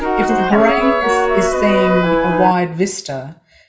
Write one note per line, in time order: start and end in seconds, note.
0.00 0.50 D#4
0.00 0.51 F#4
0.00 0.25 A#4
0.00 0.53 F#5
0.28 0.52 C5
0.50 0.75 C#4
0.50 1.02 G#4
0.50 1.50 C#5
0.50 1.01 E5
0.79 1.02 B3
1.01 1.52 A#3
1.01 2.04 F#4
1.01 1.26 F#5
1.28 1.52 E5
1.50 2.01 B3
1.50 2.50 B4
1.50 2.02 D#5
2.01 2.51 E3
2.01 2.27 E4
2.01 2.52 G#5
2.27 2.52 D#4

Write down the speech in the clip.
if the yeah. brain is, is seeing a wide vista,